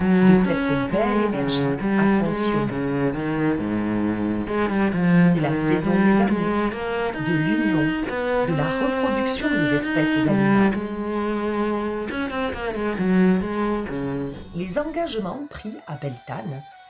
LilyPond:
\new Staff \with { instrumentName = "cello" } { \time 4/4 \tempo 4 = 134 fis4 cis'4 gis4 cis4 | g4 gis4 cis4 dis4 | gis,2 gis8 g8 f4 | dis4 g4 gis4 ais4 |
dis'2 b4 c'4~ | c'4 d'4 dis'4 g4 | gis2. cis'8 c'8 | ais8 gis8 fis4 gis4 cis4 | }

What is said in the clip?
de cette belle énergie ascensionnelle. C'est la saison des amours, de l'union, de la reproduction des espèces animales. Les engagements pris à Beltane